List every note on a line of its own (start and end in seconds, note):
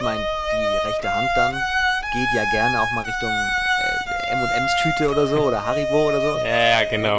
0.00 1.02 D#5
1.03 1.52 F5
1.52 2.02 F#5
2.02 3.04 G#5
3.04 4.06 F#5
4.06 5.08 F5
5.09 7.12 D#5